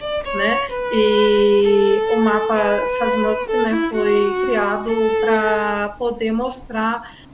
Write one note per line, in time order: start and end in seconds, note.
0.00 0.23 D5
0.24 0.69 C#5
0.69 1.62 B4
1.64 2.54 A4
2.54 3.47 B4
3.47 3.70 A4
3.71 3.93 E4
3.93 4.86 F#4
4.88 5.81 A4